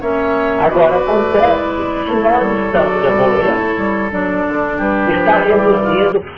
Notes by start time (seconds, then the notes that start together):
0.00 A#3 C#4 C#5 E5
0.66 B3 F#4 B4 D5
1.05 A3
1.40 G#3 E4
2.05 A3 A4 C#5
2.39 G3
2.72 F#3 F#4 D5
3.07 G3
3.40 A3 E4 C#5
3.78 G3
4.10 F#3 D4 D5
4.48 D3
4.77 G3 G4 B4
5.12 F3
5.46 E3 G3 D5
5.83 F4